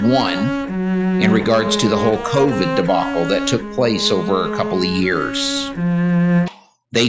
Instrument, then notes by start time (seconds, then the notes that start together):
cello
0.00 C#4
0.68 F#3
1.44 G#3
2.14 A#3
2.49 C4
2.86 C#4
3.60 G#3
5.02 C#4
5.76 F3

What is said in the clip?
won in regards to the whole COVID debacle that took place over a couple of years. They